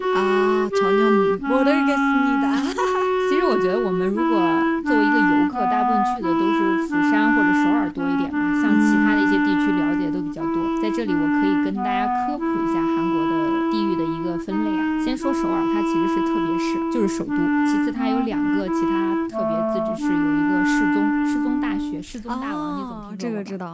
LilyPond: \new Staff \with { instrumentName = "clarinet" } { \time 4/4 \tempo 4 = 87 fis'4 g'4 cis'2 | fis'2 e'4 d'4 | b4 e'4 d'4. cis'8 | d'2. e'4 |
d'4 b4 e'2~ | e'4 dis'4 e'2~ | e'4 d'4 c'8 d'8 e'4 | a4 d'2. | }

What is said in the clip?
啊，전혀모르겠습니다 其实我觉得，我们如果作为一个游客，大部分去的都是釜山或者首尔多一点嘛，像其他的一些地区了解都比较多。在这里，我可以跟大家科普一下韩国的地域的一个分类啊。先说首尔，它其实是特别市，就是首都。其次，它有两个其他特别自治市，有一个世宗，世宗大学，世宗大王，你总听这个知道？